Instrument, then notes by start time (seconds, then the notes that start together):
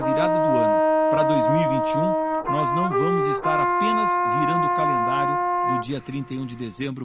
trombone
0.00 D#4
2.46 F4
2.90 G4
3.43 F4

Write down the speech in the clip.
virada do ano para 2021, nós não vamos estar apenas virando o calendário do dia 31 de dezembro